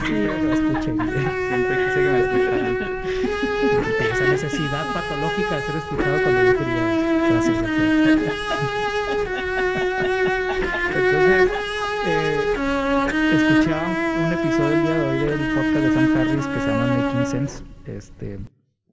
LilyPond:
\new Staff \with { instrumentName = "cello" } { \time 4/4 \tempo 4 = 110 dis'2 fis'2~ | fis'2 gis'4 a'8 fis'8 | gis'2. fis'4 | e'2 dis'4 gis'4~ |
gis'4 fis'2~ fis'8 f'8 | fis'4 gis'2 cis'4 | dis'4 e'2. | dis'2 cis'2 | }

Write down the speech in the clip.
Sí, que me escuchen. Siempre quise que me escucharan. Siempre tuve esa necesidad patológica de ser escuchado cuando yo quería. Gracias, doctora. Entonces, eh, escuchaba un episodio el día de hoy del podcast de Sam Harris que se llama Making Sense. Este,